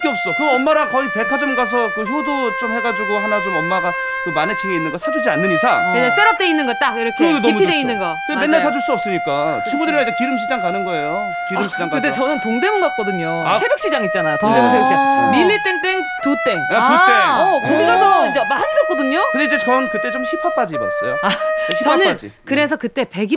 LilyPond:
\new Staff \with { instrumentName = "trumpet" } { \time 4/4 \tempo 4 = 87 f''4 d''2 c''4~ | c''2.~ c''16 dis''8.~ | dis''16 f''4 g''2~ g''8.~ | g''16 f''2.~ f''8.~ |
f''4 fis''2. | dis''4 gis''2 fis''8 e''8 | fis''4 gis''2 dis''4~ | dis''2 d''4 dis''4 | }